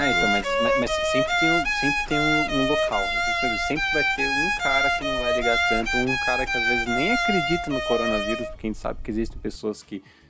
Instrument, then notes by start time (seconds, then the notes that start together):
violin
0.00 F5
0.43 C#5
0.86 D#5
1.27 F5
1.64 G#5
2.10 F5
2.48 D#5
2.91 F5
3.75 G5
4.17 G#5
4.59 F5
5.01 D#5
5.41 F5
5.85 G5
6.06 G#5
6.46 G5
6.86 F5
7.70 D#5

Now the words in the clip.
Ah, então, mas, mas, sempre tem, um, sempre tem um, um local. Eu percebo, Sempre vai ter um cara que não vai ligar tanto, um cara que às vezes nem acredita no coronavírus, porque a gente sabe que existem pessoas que,